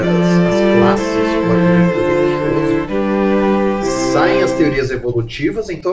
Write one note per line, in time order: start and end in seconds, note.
0.00 0.48 F3
0.00 0.95 F4
0.00 2.90 A4
0.00 0.97 D5
0.50 0.98 G3
0.97 1.42 A3
0.97 1.92 E4
0.97 2.87 C5
1.42 1.90 F3
1.92 2.87 D3
1.92 2.40 F4
2.42 2.87 E4
2.87 3.82 G3
2.87 3.81 D4
2.87 4.81 G4
2.87 3.83 B4
3.81 4.77 C3
3.81 4.76 E4
3.81 4.80 C5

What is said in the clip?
as, as classes com argumento religioso, saem as teorias evolutivas. Então,